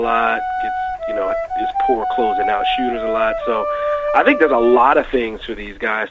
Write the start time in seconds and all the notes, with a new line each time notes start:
0.00 F#5
0.98 E5
1.47 F#5
1.73 G5
1.98 F#5
2.93 E5
3.40 D5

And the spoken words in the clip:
a lot, gets you know is poor closing out shooters a lot. So I think there's a lot of things for these guys